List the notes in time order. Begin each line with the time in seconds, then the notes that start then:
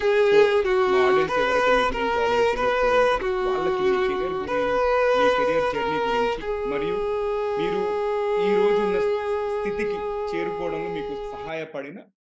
0.00 G#4
0.64 F#4
1.28 B4
1.92 A#4
2.56 B4
3.20 F#4
4.47 B4
5.73 A#4
6.40 G#4